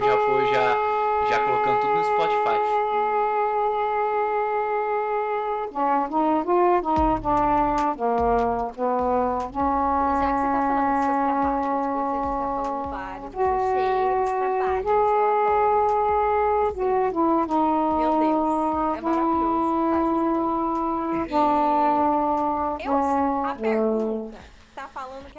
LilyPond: \new Staff \with { instrumentName = "saxophone" } { \time 4/4 \tempo 4 = 79 gis'1~ | gis'2.~ gis'8 cis'8 | dis'8 f'8 dis'8 d'4 ais4 b8~ | b8 cis'2.~ cis'8~ |
cis'4. fis'2 gis'8~ | gis'2 fis'8 e'8 dis'4~ | dis'4 e'2. | d'2 cis'4 a4 | }